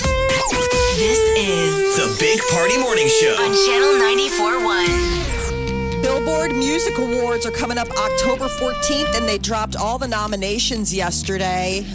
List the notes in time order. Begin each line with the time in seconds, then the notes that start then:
0.00 C5
0.50 B4
0.95 A4
1.44 G4
2.18 A4
2.38 B4
2.88 A4
3.36 G4
4.29 F4
5.27 A#4
7.90 C5
8.42 D5